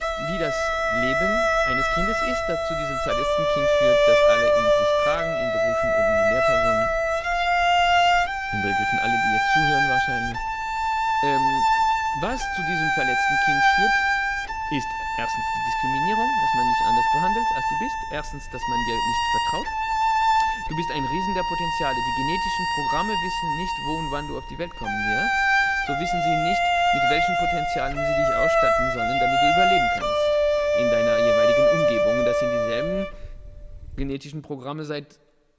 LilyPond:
\new Staff \with { instrumentName = "violin" } { \time 4/4 \tempo 4 = 58 e''2. d''4~ | d''4 e''2 f''4 | g''2 a''2 | g''2 a''2~ |
a''2 ais''4 a''4 | ais''1 | g''4 f''2 e''4 | f''4 d''2. | }